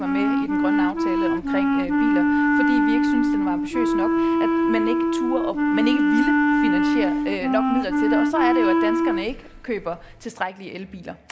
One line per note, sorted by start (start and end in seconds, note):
0.00 0.46 C#4
0.46 0.92 D4
0.93 1.39 E4
1.42 1.85 C#4
1.85 3.70 D4
3.70 5.52 E4
5.52 7.37 D4
7.39 7.85 C4
7.87 8.32 D4
8.32 9.24 E4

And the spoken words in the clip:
var med i den grønne aftale omkring øh, biler, fordi vi ikke synes den var ambitiøs nok, at man ikke turde og man ikke ville finansiere øh, nok midler til det, og så er det jo, at danskerne ikke køber tilstrækkelige elbiler.